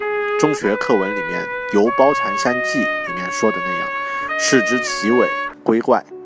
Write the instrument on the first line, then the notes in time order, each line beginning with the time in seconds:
trumpet
0.00 G#4
0.62 B4
1.85 C#5
2.45 D#5
3.06 C#5
4.28 D#5
4.87 C#5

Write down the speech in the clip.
中学课文里面《游褒禅山记》里面说的那样：“视之奇伟瑰怪，